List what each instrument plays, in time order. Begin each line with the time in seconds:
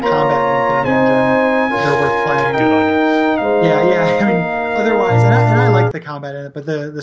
0.00 tuba A#3, trombone F4, horn C#5, trumpet A#5
0.84 tuba C4, trombone D#4, horn C5, trumpet G#5
1.69 tuba C#4, trombone F4, horn A#4
2.52 trombone D#4, tuba D#4, trumpet G5
3.37 tuba G#3, horn C5, trumpet F5
4.25 tuba A#3, horn A#4
5.07 tuba A#2, trombone D4
5.50 horn G#4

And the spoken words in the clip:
combat in the Infinity Engine, they're worth playing. Good on you. Yeah, yeah. I mean, otherwise, and I and I like the combat in it, but the the